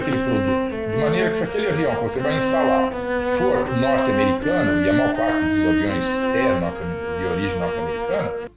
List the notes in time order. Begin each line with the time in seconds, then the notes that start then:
0.00 C4
0.70 A3
1.44 A#3
2.19 C4
2.92 B3
3.67 C4
4.41 D4
5.15 D#4
5.88 C4
6.62 A#3